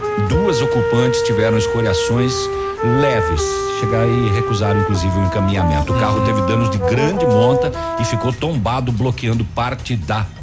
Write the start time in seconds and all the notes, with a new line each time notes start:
0.00 G#4
0.31 A#4
2.15 G4
2.77 A4
3.36 G4
4.63 A4
4.93 E4
5.57 D4
5.85 C4
6.78 B3
6.95 A3
7.15 B3
7.72 E4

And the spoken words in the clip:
duas ocupantes tiveram escoriações leves. Chegaram e recusaram, inclusive, o encaminhamento. O uhum. carro teve danos de grande monta e ficou tombado, bloqueando parte da